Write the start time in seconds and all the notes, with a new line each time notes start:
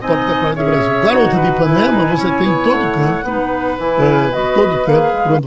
0.00 C4 D#4 D#5 G#5
0.55 C#4 G#4 C#5 E5
1.09 D#4 F#4 F#5
1.35 B4
1.62 E4 G#5
1.89 D#4
2.17 C#4 C#5
2.42 B3
2.70 A3 F#5
3.22 B3 D#4 B4
3.78 E3 E4 G#5
4.32 B3 F#4 D#5
4.86 A#3 G#4 F5
5.12 G#3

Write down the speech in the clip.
toque da Aquarela do Brasil. Garota de Ipanema você tem em todo canto, uh, todo tempo, por onde